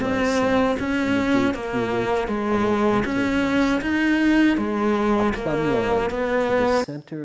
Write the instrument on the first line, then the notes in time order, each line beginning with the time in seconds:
cello
0.00 C4
0.79 C#4
1.54 A#3
2.28 G#3
3.04 C#4
3.81 D#4
4.57 G#3
5.34 A#3
6.10 B3